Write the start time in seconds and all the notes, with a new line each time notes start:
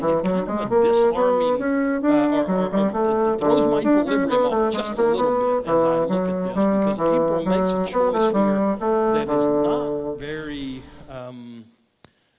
0.00 E3
0.22 F#3
0.47 G#3
0.69 A#3
1.14 B3
1.58 C#4
2.01 D4
2.47 F#3
2.71 G3
2.92 A3
3.40 D3
3.83 D4
4.05 C#4
4.29 B3
4.50 A3
4.72 G#3
4.97 A#3
5.16 B3
5.66 E3
6.08 F#3
6.55 G3
6.97 E3
7.45 F#3
7.92 B3
8.12 A3
8.32 G3
8.79 A3
9.26 D3